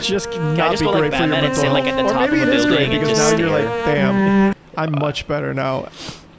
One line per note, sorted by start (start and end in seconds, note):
0.00 1.13 A#3
1.13 2.24 C4
2.24 2.81 D4
2.86 3.40 A3
3.40 3.96 A#3
3.96 4.53 G3